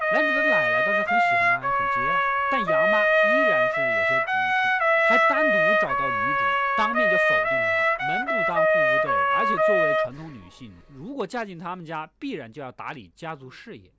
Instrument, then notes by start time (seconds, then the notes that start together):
trumpet
0.00 D#5
1.06 F5
1.62 C#5
2.66 D#5
3.72 E5
4.26 F#5
4.80 E5
5.33 D#5
5.88 C#5
6.94 D#5
7.44 E5
7.98 F#5
8.26 E5
8.54 D#5
9.06 C#5
9.56 D#5